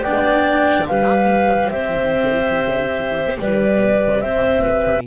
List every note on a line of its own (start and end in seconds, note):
0.00 0.83 B3
0.00 0.87 D4
0.00 0.87 D5
0.00 0.85 G5
0.86 1.71 G3
0.86 5.01 G4
0.86 1.71 B4
0.86 1.69 F5
1.69 3.37 C4
1.69 3.38 C5
1.69 3.36 E5
3.39 4.20 G3
3.39 4.23 B4
3.39 4.20 D5
4.20 5.01 C4
4.20 4.61 C5
4.20 5.01 E5
4.61 5.01 B4